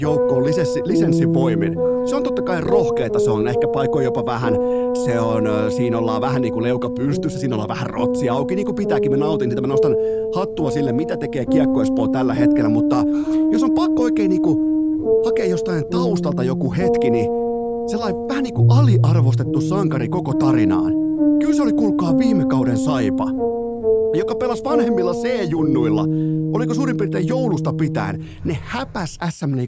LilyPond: \new Staff \with { instrumentName = "tuba" } { \time 4/4 \tempo 4 = 68 b4 e4 b4 ais8 gis8 | ais4 b2. | fis4 b4 gis4 a4 | ais4 c'4 d'4 dis'4~ |
dis'4 a4 f4 ais4~ | ais4 ais,4 dis4 dis'4 | d'4 c'4. ais8 a4 | ais4 dis2. | }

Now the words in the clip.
joukkoon lisenssi, lisenssin voimin. Se on totta kai rohkeita, se on ehkä paikoin jopa vähän, se on, siinä ollaan vähän niin kuin leuka pystyssä, siinä ollaan vähän rotsia auki, niin kuin pitääkin, mä nautin sitä, mä nostan hattua sille, mitä tekee Kiekko Espoo tällä hetkellä, mutta jos on pakko oikein niin kuin hakea jostain taustalta joku hetki, niin sellainen vähän niin kuin aliarvostettu sankari koko tarinaan. Kyllä se oli, kuulkaa, viime kauden saipa, joka pelasi vanhemmilla C-junnuilla– oliko suurin piirtein joulusta pitäen, ne häpäs SM